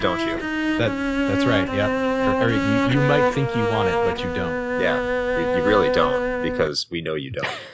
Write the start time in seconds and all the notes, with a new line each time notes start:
0.00 E4
0.40 D#4
0.85 C#4
1.67 C4
2.49 C#4
2.92 B3
3.33 A#3
4.16 B3